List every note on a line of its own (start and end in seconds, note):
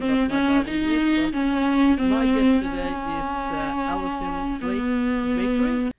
0.00 0.30 C4
0.30 0.63 C#4
0.66 1.32 D#4
1.32 1.97 C#4
1.97 2.62 C4
2.62 4.60 C#4
4.61 5.91 B3